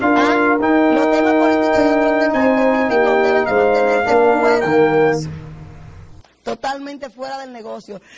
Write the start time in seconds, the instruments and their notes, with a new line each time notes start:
0.00 tuba D4, trombone F4, horn A#4, trumpet F5
0.58 tuba D#4, trombone D#4, trumpet G5
1.75 tuba D4
2.32 tuba C4, horn C5, trumpet G#5
2.88 tuba A#3, horn G4, trumpet G5
3.45 tuba G#3, horn C5, trumpet F5
4.04 tuba A#3, trombone D4, horn A#4
4.59 tuba D#3, trombone A#3, trumpet G5